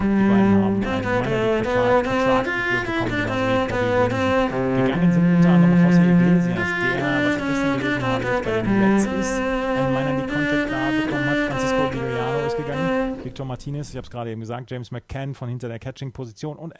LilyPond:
\new Staff \with { instrumentName = "cello" } { \time 4/4 \tempo 4 = 146 g2 c'8 b8 a4 | b4 c'4 f'4 e'8 d'8 | c'4 b4 c'4 c4 | f1 |
f'4 d'4 cis'4 d'8 c'8 | b8 a8 g4 c'2~ | c'4 d'4 dis'4 d'4 | c'4 ais2 c'4 | }